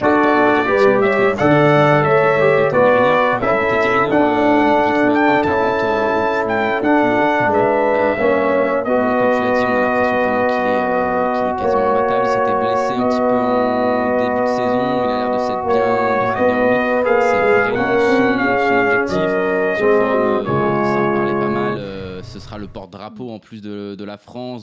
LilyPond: <<
  \new Staff \with { instrumentName = "trumpet" } { \time 4/4 \tempo 4 = 88 d''4. e''8 fis''4 e''4 | d''4 e''4 fis''4. g''8 | a''4. g''8 fis''4 e''4~ | e''4 dis''2.~ |
dis''4 cis''2 dis''4~ | dis''2. cis''4 | dis''4 f''4 fis''4 f''4 | dis''2 cis''2 | }
  \new Staff \with { instrumentName = "horn" } { \time 4/4 a'4 b'8 cis''8 d''4 cis''4 | b'4 a'2.~ | a'2. b'4 | cis''4 b'2.~ |
b'4 cis''2 b'4~ | b'2. cis''4 | b'2 ais'4 gis'4 | ais'4 gis'8 fis'8 f'2 | }
  \new Staff \with { instrumentName = "trombone" } { \time 4/4 fis'4 g'4 a'4. g'8 | fis'4 e'4 d'2 | e'2 d'2 | cis'4 fis'2.~ |
fis'1~ | fis'1~ | fis'4 gis'4 cis'2~ | cis'4 c'4 gis2 | }
  \new Staff \with { instrumentName = "tuba" } { \time 4/4 d'4 g4 d4 a4 | b4 cis'4 d'2 | cis'2 d'4 gis4 | ais4 b2.~ |
b4 ais2 b4~ | b2. ais4 | b4 ais8 gis8 ais8 c'8 cis'4 | fis4 gis4 cis2 | }
>>